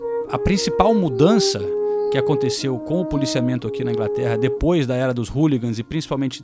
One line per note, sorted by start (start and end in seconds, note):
0.00 0.26 A#4
0.27 0.53 G#4
0.54 1.04 A#4
1.06 1.55 G4
1.55 2.57 G#4
2.58 3.60 D#4
3.61 4.60 G#4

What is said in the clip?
a principal mudança que aconteceu com o policiamento aqui na Inglaterra depois da era dos hooligans e principalmente